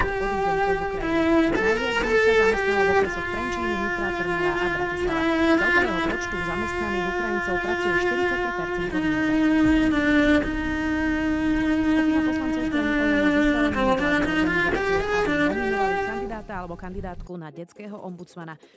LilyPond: \new Staff \with { instrumentName = "cello" } { \time 4/4 \tempo 4 = 118 g'2 e'4 a'8 ais'8 | a'4 g'4 f'2~ | f'2 e'4 f'8 e'8 | f'1~ |
f'4. dis'2 d'8~ | d'8 dis'2.~ dis'8~ | dis'4 d'2 c'8 d'8 | dis'8 f'8 g'8 gis'8 d'8 g'4. | }